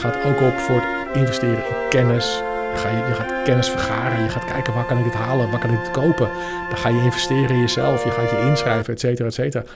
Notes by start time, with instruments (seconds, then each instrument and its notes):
0.00 bassoon C#4, cello F4, violin G#4, trumpet F5
0.55 violin A#4
1.06 bassoon C4, cello G4, violin C5, trumpet E5
1.62 bassoon A#3
2.16 bassoon A3, cello F4, trumpet F5
3.21 bassoon C4, trumpet G5
3.79 cello E4
4.28 bassoon F3, cello F4, trumpet A5
7.76 bassoon A#3, violin D5, trumpet F5